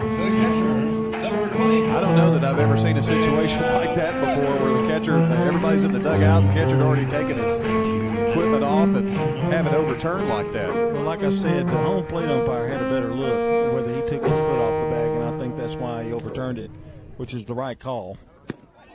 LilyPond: \new Staff \with { instrumentName = "double bass" } { \time 4/4 \tempo 4 = 118 a2~ a8 gis8 a4 | e4 a,4 a4 b4 | c'4 a4 e8 f8 g4 | g,4 c4 c'8 ais8 a4 |
ais8 a8 g4 dis8 f8 dis4 | gis4 ais8 gis8 g8 f8 dis4 | ais4 c'4 ais2 | dis1 | }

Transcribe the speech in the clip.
the catcher, number 24. I don't know that I've ever seen a situation like that before where the catcher, everybody's in the dugout, the catcher had already taken his equipment off and have it overturned like that. Well, like I said, the home plate umpire had a better look whether he took his foot off the bag, and I think that's why he overturned it, which is the right call.